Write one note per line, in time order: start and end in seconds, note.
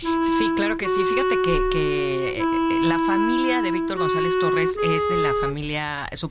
0.02 0.81 E4
0.81 2.36 F#4
2.36 3.93 E4
3.93 4.72 F#4
4.74 5.53 G#4